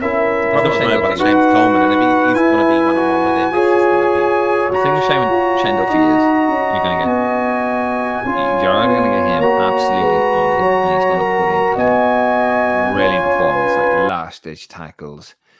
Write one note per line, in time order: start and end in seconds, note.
0.00 1.18 C#4
0.00 1.19 E4
0.00 1.18 A#4
0.00 1.18 E5
1.18 2.35 D#4
1.18 2.36 F#4
1.18 3.54 B4
1.18 2.34 F#5
2.34 3.50 E4
2.34 2.94 E4
2.34 4.69 G#5
2.95 3.52 F#4
3.50 4.68 F4
3.50 4.70 G#4
3.50 5.88 C#5
4.69 5.27 F#4
4.69 8.25 F#4
4.69 7.07 A#5
5.29 5.88 F4
5.88 6.47 D#4
5.88 8.23 D#5
6.47 7.03 C#4
7.03 8.21 B3
7.03 9.40 G#5
8.24 8.83 C#4
8.24 9.42 F4
8.24 10.00 C#5
8.83 9.38 B3
9.38 9.97 A#3
9.38 12.95 F#4
9.38 11.75 A#5
9.97 10.56 G#3
9.97 10.59 B4
10.58 11.75 F#3
10.58 11.17 C#5
11.17 11.75 A#4
11.75 12.94 B3
11.75 12.93 D#5
11.75 14.09 G#5
12.94 14.09 C#4
12.94 14.09 F4
12.94 13.53 C#5
13.53 14.09 B4